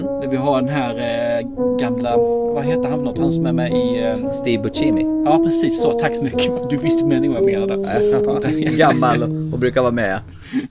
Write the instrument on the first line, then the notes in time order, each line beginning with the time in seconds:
tuba
0.00 C#4
1.56 B3
2.10 A#3
2.62 B3
3.15 E3
3.69 B3
4.21 C#4
4.76 D#4
5.28 E4
5.78 A#3
6.33 B3
6.82 E4
7.37 G3
7.92 G#3
8.43 D#3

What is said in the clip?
Där vi har den här eh, gamla, vad heter han för något? Han som är med i... Eh, Steve Buscemi. Ja, precis så. Tack så mycket. Du visste meningen vad jag menade. Gammal och brukar vara med.